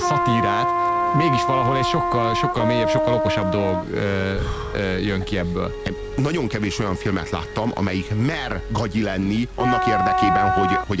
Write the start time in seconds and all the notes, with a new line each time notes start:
0.00 F4
2.57 D#4
3.84 G#4
9.58 F#4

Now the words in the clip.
szatírát, mégis valahol egy sokkal, sokkal mélyebb, sokkal okosabb dolog ö, ö, jön ki ebből. nagyon kevés olyan filmet láttam, amelyik mer gagyi lenni annak érdekében, hogy, hogy